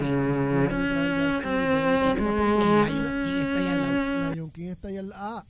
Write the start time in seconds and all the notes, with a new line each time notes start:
0.00 C#3
0.70 C#4
1.43 C4
2.18 G#3
2.87 C#4